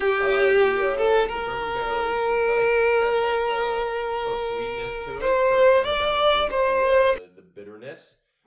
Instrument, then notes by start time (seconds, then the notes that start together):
violin
0.00 G4
0.97 A4
1.28 A#4
5.20 C5
5.84 D5
6.50 C5